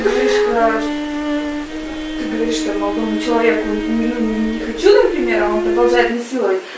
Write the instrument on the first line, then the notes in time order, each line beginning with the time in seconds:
viola
0.00 G#4
0.58 D4
1.67 D#4
5.01 F4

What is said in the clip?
говоришь про... Ты говоришь, что молодому человеку не, ну, не, хочу, например, а он продолжает насиловать.